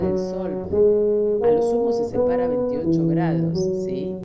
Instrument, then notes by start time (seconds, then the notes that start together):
tuba
0.00 F#3
0.71 G#3
1.41 A#3
2.14 B3
2.83 E3
3.53 F#3